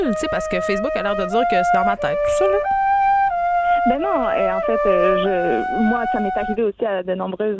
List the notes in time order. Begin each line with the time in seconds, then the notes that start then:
0.00 D#5
1.29 F5
1.97 D5
2.63 G5
3.29 F5
3.97 E5
4.62 D5
5.24 F#5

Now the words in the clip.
Tu sais, parce que Facebook a l'air de dire que c'est dans ma tête, tout ça, là? Ben non, euh, en fait, euh, je, moi, ça m'est arrivé aussi à de nombreuses